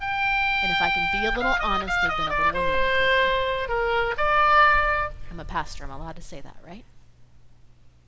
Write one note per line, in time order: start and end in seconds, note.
0.00 1.38 G5
1.39 1.59 F5
1.59 1.82 D#5
1.87 2.08 F5
2.08 2.29 D#5
2.29 2.52 D5
2.53 3.68 C5
3.68 4.14 A#4
4.17 5.09 D5